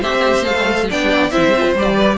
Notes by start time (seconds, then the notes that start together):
0.00 C4 G4 C5 E5
0.44 A3 A4 F5
0.88 B3 D4 D5 G5
1.30 C4 E4 C5 E5
1.56 F4
1.75 G3 G4 D5
1.95 B4